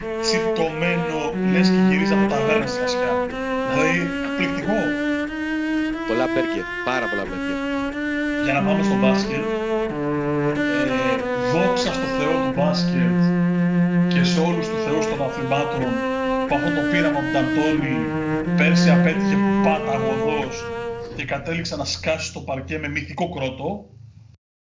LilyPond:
\new Staff \with { instrumentName = "cello" } { \time 4/4 \tempo 4 = 91 a4 ais4 fis4 g8 a8 | b4 c'4 cis'4 d'4 | dis'4 e'4 f'4 cis'4 | d'4 g4 a4 d4 |
d'8 c'8 b4 c'4 f4~ | f2 a4 ais4 | c'4 d'4 dis'4 dis4 | f4 g4 a4 ais4 | }